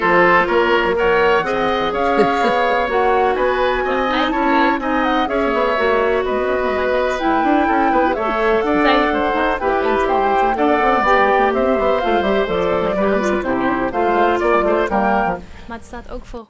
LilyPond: <<
  \new Staff \with { instrumentName = "flute" } { \time 4/4 \tempo 4 = 125 c''4 cis''4 fis''2 | f''2 fis''4 gis''4~ | gis''4 a''4 gis''8 fis''8 e''4~ | e''4 dis''2 g''4~ |
g''4 e''4 fis''2 | g''8 a''16 b''16 g''4 fis''4 g''4 | e''4 f''8 e''8 d''2 | c''4 f''4 d''4 g''4 | }
  \new Staff \with { instrumentName = "oboe" } { \time 4/4 a'4 ais'4 cis''4 dis''4 | cis''2. b'4 | dis''4 cis''4 dis''4 cis''4~ | cis''4 b'2. |
a'8 b'8 cis''4 d''4 c''4 | b'4 c''4 d''2 | c''2. b'4 | g'4 c''4 d''8 c''8 ais'4 | }
  \new Staff \with { instrumentName = "clarinet" } { \time 4/4 f'2 ais'4 gis'4~ | gis'2 fis'2~ | fis'8 dis'8 e'4 dis'4 gis'4 | fis'2. e'4~ |
e'4 a'2. | g'2 a'4 g'4~ | g'4 f'8 g'8 a'4 g'8 f'8 | e'4 f'2 ais4 | }
  \new Staff \with { instrumentName = "bassoon" } { \time 4/4 f4 ais2 c'4 | cis'4 b4 ais4 b4 | c'4 cis'4 c'4 cis'8 b8 | ais4 b2 e'8 d'8 |
cis'8 b8 a4 d'4. dis'8 | e'2 d'8 c'8 b4 | c'8 b8 a8 g8 f4 g4 | c4 a4 ais8 a8 g8. f16 | }
>>